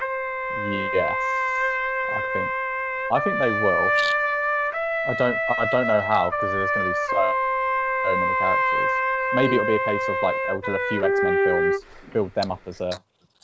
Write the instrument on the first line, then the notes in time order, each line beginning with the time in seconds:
trumpet
0.00 C5
3.14 D5
4.72 E5
6.31 D5
7.08 C5
10.62 B4
11.03 G4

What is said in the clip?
Yes, I think I think they will. I don't I don't know how because there's going to be so, so many characters. Maybe it'll be a case of like they'll do a few X Men films, build them up as a